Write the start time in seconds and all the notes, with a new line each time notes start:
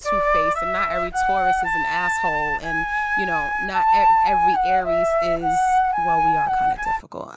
0.04 D5
0.54 E5
1.12 F#5
1.64 A5
2.62 G#5
3.73 A5
4.27 G#5
4.54 F#5
4.83 E5
5.40 F#5
5.92 G#5
6.47 F#5
6.77 G#5
6.85 A5